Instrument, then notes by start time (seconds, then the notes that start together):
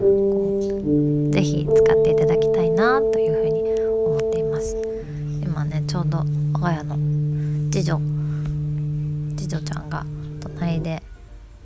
tuba
0.00 G3
0.83 D3
1.67 A3
5.00 D3